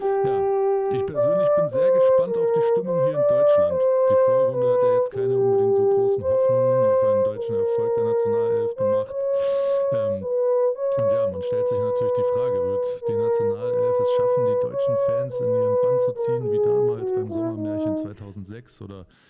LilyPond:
\new Staff \with { instrumentName = "horn" } { \time 4/4 \tempo 4 = 106 g'2 d''4 c''4 | ais'4 c''8 d''4 c''4. | b'4 g'2 c''4~ | c''4 ais'2~ ais'8 c''8 |
cis''2 b'4 cis''4 | b'2. ais'4 | b'2 cis''4 b'4~ | b'8 ais'8 gis'4 fis'8 e'8 dis'4 | }